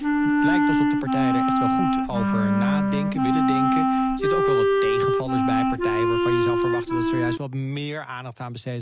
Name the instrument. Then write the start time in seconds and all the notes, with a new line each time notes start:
clarinet
0.00 D4
1.03 C4
2.09 G3
3.14 C4
4.19 G4
5.23 C4
5.78 F4
6.86 E4